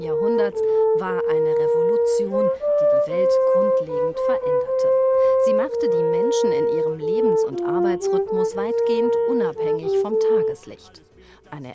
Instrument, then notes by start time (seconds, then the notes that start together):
horn
0.00 A#4
0.53 A4
1.06 A#4
2.30 C5
2.60 D5
3.08 C5
3.87 B4
4.14 C5
4.40 B4
4.65 C5
5.69 A#4
6.99 A4
7.51 F4
8.00 G4
8.26 A4
8.51 A#4
9.55 A4
9.82 G4
10.07 A4